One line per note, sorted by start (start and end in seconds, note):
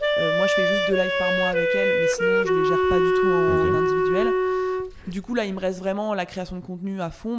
0.00 0.92 D5
0.92 1.53 C#5
1.53 2.14 B4
2.18 2.45 A#4
2.45 4.90 F#4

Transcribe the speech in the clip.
euh, moi, je fais juste deux lives par mois avec elles, mais sinon, je les gère pas du tout en, individuel. Du coup, là, il me reste vraiment la création de contenu à fond.